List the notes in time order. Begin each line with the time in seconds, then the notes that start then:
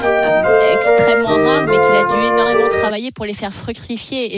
0.00 A#3 G4 D#5 G5
0.24 D#4
0.43 A3 C5 F5
0.82 A#3 A#4 D5
1.26 D#3 G4 A#4 D#5
1.65 A3 F4 C5 F5
2.08 A#3 A#4 D5
2.51 A3 G4
2.71 G3 D#5